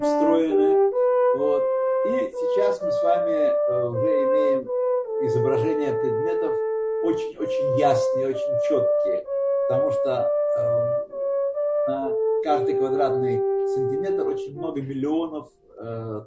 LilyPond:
\new Staff \with { instrumentName = "horn" } { \time 4/4 \tempo 4 = 130 d'4 g'4 b'4 c''4~ | c''4 b'4 d''2~ | d''8 c''4. b'4 a'4~ | a'1 |
c''2 d''2 | cis''2 d''2 | cis''4 d''4 a'4 g'4~ | g'2.~ g'8 f'8 | }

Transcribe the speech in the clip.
встроены. Вот. И сейчас мы с вами э, уже имеем изображения предметов очень-очень ясные, очень четкие. Потому что на каждый квадратный сантиметр очень много миллионов э,